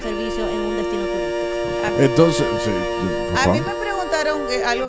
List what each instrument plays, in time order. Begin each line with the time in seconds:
0.00 cello A#3, viola F4, violin D5 A#5
4.05 viola G4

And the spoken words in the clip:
servicio en un destino turístico. Entonces, sí, por A favor. mí me preguntaron, que- algo